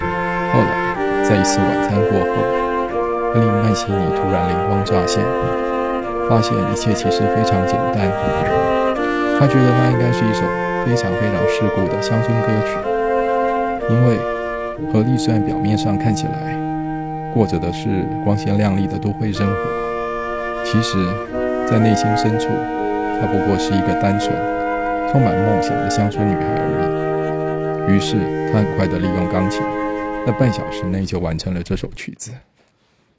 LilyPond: <<
  \new Staff \with { instrumentName = "flute" } { \time 4/4 \tempo 4 = 62 c''4 ais'4 c''4 d''4 | dis''2~ dis''16 d''8. dis''16 f''8.~ | f''16 dis''4 d''4 c''4 d''8.~ | d''16 dis''4 f''4 d''4 g''8.~ |
g''1 | d''2 dis''8 f''8 fis''4~ | fis''8 f''2~ f''8 dis''4~ | dis''4 ais'4 c''2 | }
  \new Staff \with { instrumentName = "flute" } { \time 4/4 a'4 g'4 f'2 | g'4 f'2.~ | f'16 g'4 f'8 g'8 a'4 ais'8.~ | ais'4~ ais'16 c''4 ais'4.~ ais'16~ |
ais'1~ | ais'2 fis'8 gis'8 ais'4~ | ais'4 b'4 ais'8 gis'8 g'4~ | g'2 gis'2 | }
  \new Staff \with { instrumentName = "cello" } { \time 4/4 f'4 d'4 c'4 ais4~ | ais4 c'4~ c'16 ais4 c'8.~ | c'16 ais8 c'8 d'8 dis'8 f'4.~ f'16~ | f'16 g'4 c'4 f'4 dis'8.~ |
dis'1 | f'2 dis'2~ | dis'2 d'4 ais4~ | ais4 dis'2. | }
  \new Staff \with { instrumentName = "tuba" } { \time 4/4 f4 g4 a4 ais4 | g4 a4~ a16 ais4 a8.~ | a16 g8 a8 ais4 f4 ais8 a16~ | a16 g4 a4 ais4 dis8.~ |
dis1 | ais2 b4 ais8 gis8 | ais4 gis4 ais4 dis4~ | dis2 gis2 | }
>>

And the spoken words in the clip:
后来在一次晚餐过后。”亨利·曼西尼突然灵光乍现，发现一切其实非常简单。他觉得那应该是一首非常非常世故的乡村歌曲，因为何丽虽然表面上看起来过着的是光鲜亮丽的都会生活，其实，在内心深处，她不过是一个单纯、充满梦想的乡村女孩而已。于是，他很快的利用钢琴，在半小时内就完成了这首曲子。